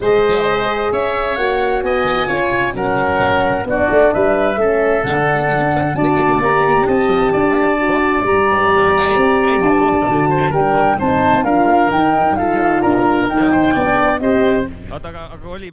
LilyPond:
<<
  \new Staff \with { instrumentName = "flute" } { \time 4/4 \tempo 4 = 131 dis''2 e''4 fis''4 | gis''2 fis''2 | d''4 e''2 fis''4~ | fis''4 a''4 ais''4 a''4~ |
a''2 ais''2~ | ais''4 a''2 g''4 | a''4 f''4 g''4 f''4 | ais''4 g''2 dis''4 | }
  \new Staff \with { instrumentName = "oboe" } { \time 4/4 c''2 cis''2 | dis''4 cis''4 ais'2 | fis'4 b'4 a'2~ | a'4 d''2 dis''4 |
d''1~ | d''2~ d''8 c''8 ais'4 | c''4 ais'2 a'4 | ais'4. c''8 d''4 c''4 | }
  \new Staff \with { instrumentName = "horn" } { \time 4/4 gis'2. fis'4~ | fis'4 f'4 cis'2 | d'2 cis'4 d'4~ | d'4 fis'4 g'2~ |
g'4 fis'4 g'2~ | g'2 fis'4 d'4 | dis'4 f'4 dis'4 f'4~ | f'4 dis'4 d'4 g'4 | }
  \new Staff \with { instrumentName = "tuba" } { \time 4/4 gis2 cis'4 ais4 | b4 cis'4 fis2 | b8 a8 g4 a4 d4~ | d4 d'4 ais4 c'4 |
d'2 g2 | c'4 d'4 d4 g4 | c'4 d'4 dis'2 | d'4 dis'4 b4 c'4 | }
>>